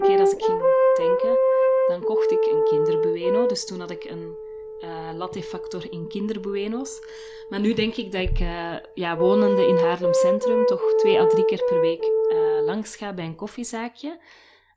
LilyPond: \new Staff \with { instrumentName = "horn" } { \time 4/4 \tempo 4 = 150 g'4 a'8 c''4 b'8 c''4~ | c''4 a'2. | b'4 a'2.~ | a'1~ |
a'1~ | a'2. b'4~ | b'4 c''4 b'4 a'4~ | a'4 b'4 a'2 | }